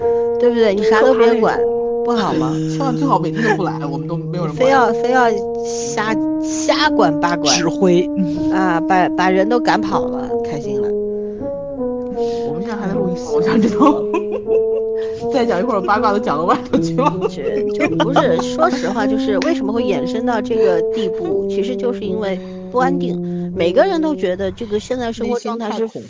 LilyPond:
\new Staff \with { instrumentName = "tuba" } { \time 4/4 \tempo 4 = 79 ais4 a4 ais4 dis4~ | dis2 ais2 | dis'4 d'2 dis'4~ | dis'4 b8 ais8 gis4 cis'8 b8 |
ais4 b8 a8 gis4 a4 | ais4 b4 e8 fis8 gis8 e8 | b4 c'4 b4 a4 | g4 fis4 f4 fis4 | }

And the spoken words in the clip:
对不对？你啥都别管，不好吗？千万最好每天都不来，我们都没有人非要非要瞎嗯瞎管八管指挥，嗯啊，把把人都赶跑了，开心了。我们现在还在录音吗？哎我想知道。再讲一会儿，八卦都讲到外头去了。是就不是说实话，就是为什么会衍生到这个地步，其实就是因为不安定。每个人都觉得这个现在生活状态是